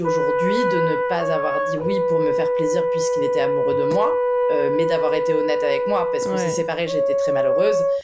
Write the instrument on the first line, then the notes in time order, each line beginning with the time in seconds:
horn
0.02 B4
1.19 C#5
1.80 B4
6.85 C#5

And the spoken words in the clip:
aujourd'hui de ne pas avoir dit oui pour me faire plaisir puisqu'il était amoureux de moi. euh, mais d'avoir été honnête avec moi parce qu'on Ouais. s'est séparés, j'étais très malheureuse.